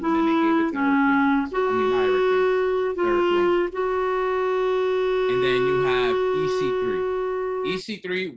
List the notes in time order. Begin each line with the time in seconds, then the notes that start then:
0.00 E4
0.72 C#4
1.51 F#4
2.95 F4
3.72 F#4